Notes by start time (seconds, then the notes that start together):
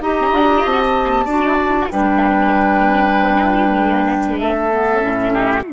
0.00 D#4 G4 D#5 A#5
0.32 D4
0.65 C4 A5
1.24 D4 F#4 D5
1.89 G3 D4 B4 G5
4.37 A3 A4 E5
4.70 B3
5.00 A2 C#4
5.33 G4